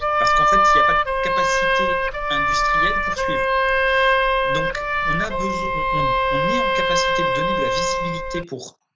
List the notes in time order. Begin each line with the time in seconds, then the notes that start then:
0.00 D5
1.05 C5
2.12 D5
3.16 C5
4.73 D5
5.29 C5